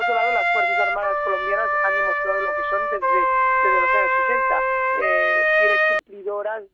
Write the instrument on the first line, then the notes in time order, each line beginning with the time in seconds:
trumpet
0.00 F5
1.01 D5
3.01 C5
5.01 D#5